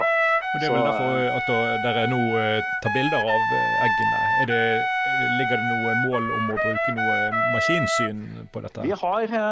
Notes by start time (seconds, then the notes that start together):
0.00 E5
0.41 F#5
2.83 G#5
3.26 A5
4.48 F#5
6.11 C#5
6.56 D#5
6.74 E5
6.96 F#5
7.31 E5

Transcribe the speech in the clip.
da. Og Det er vel derfor eh, at dere nå eh, tar bilder av eh, eggene. Det, ligger det noe mål om å bruke noe maskinsyn på dette? Vi har,